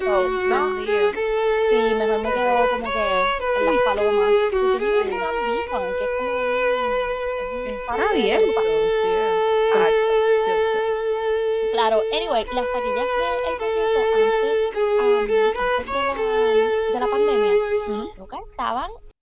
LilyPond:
\new Staff \with { instrumentName = "violin" } { \time 4/4 \tempo 4 = 106 fis'4. gis'8 a'2 | b'4 cis''4 b'4 gis'4 | fis'8 gis'8 ais'4 b'2~ | b'2 a'2~ |
a'1~ | a'2 b'2 | a'2 gis'4 a'8 b'8 | cis''8 a'4. gis'2 | }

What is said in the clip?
So, no, sí, mejor me quedo como que en las Uy, palomas, porque es en el sí. Irán Bithorn, que es como un, es un abierto, sí. Exacto. still, still. Claro, anyway, las taquillas del concierto antes, antes de la, de la pandemia, Ujú. loca, estaban,